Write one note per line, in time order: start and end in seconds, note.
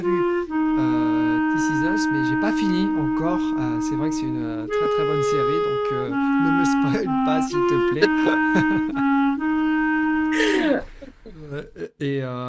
0.00 0.46 F4
0.46 4.68 D#4
4.68 6.07 G#4
6.07 7.01 C#4
7.02 7.49 C4
7.50 7.96 F4
7.97 8.90 D#4
8.90 9.36 C#4
9.36 10.77 D#4